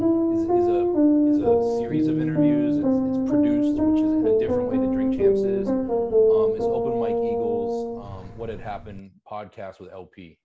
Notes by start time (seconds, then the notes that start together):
0.00 E4
0.48 F4
0.94 D4
1.43 A#3
1.89 D#3
2.35 D4
2.82 C4
3.29 D4
3.77 D#4
4.22 A3
4.47 B3
4.70 C4
5.18 G3
5.65 C4
5.88 A#3
6.10 A3
6.59 A#3